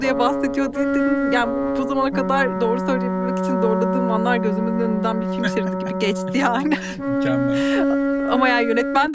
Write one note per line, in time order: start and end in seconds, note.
0.00 0.70 C#3
0.73 1.40 C#4
1.40 2.10 C#3
2.11 6.97 F#3
6.97 9.06 C#4